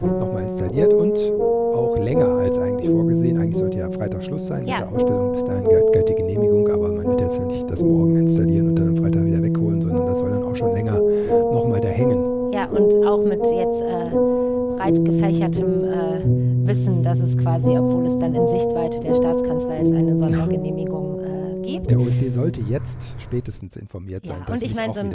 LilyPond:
\new Staff \with { instrumentName = "tuba" } { \time 4/4 \tempo 4 = 85 fis4 gis4 ais4 b4 | e4 fis2 b4 | a4 gis4 b4 e4~ | e2 b4 ais8 gis8 |
ais4 b4 gis4 ais4 | b4 e4 fis4 b,4~ | b,4 b4 ais4 b4 | e4 fis2 b,4 | }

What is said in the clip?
nochmal installiert und auch länger als eigentlich vorgesehen. Eigentlich sollte ja Freitag Schluss sein ja. mit der Ausstellung. Bis dahin galt, galt die Genehmigung, aber man wird jetzt nicht das morgen installieren und dann am Freitag wieder wegholen, sondern das soll dann auch schon länger nochmal da hängen. Ja, und auch mit jetzt äh, breit gefächertem äh, wissen, dass es quasi, obwohl es dann in Sichtweite der Staatskanzlei ist, eine Sondergenehmigung äh, gibt. Der OSD sollte jetzt spätestens informiert sein, Ja, und ich meine, so ein äh.